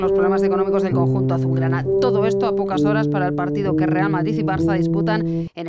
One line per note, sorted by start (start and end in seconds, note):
0.00 0.90 G3
0.90 1.81 C3
1.83 2.71 G3
2.71 3.62 D3
3.63 4.54 D#3
4.55 5.46 E3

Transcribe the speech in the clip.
los problemas económicos del conjunto azulgrana. Todo esto a pocas horas para el partido que Real Madrid y Barça disputan en